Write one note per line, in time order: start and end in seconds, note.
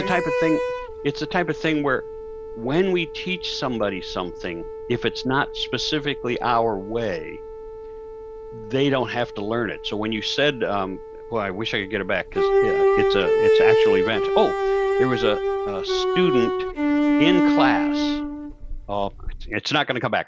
0.00 0.86 B4
0.86 12.33 A4
12.35 13.23 G4
13.23 14.11 A4
14.13 15.86 G4
15.86 16.73 F#4
16.73 18.50 D4